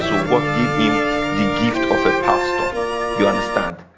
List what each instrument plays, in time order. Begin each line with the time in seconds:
0.00 tuba E3, cello G4, flute C#5, violin E5
0.24 tuba D3, cello A4, flute D5, violin F5
0.74 tuba D4
1.23 cello A#4
1.72 tuba E4, cello G4, flute C5, violin G5
2.20 tuba F4, cello F4, violin A5
2.72 tuba A#3, flute D5, violin A#5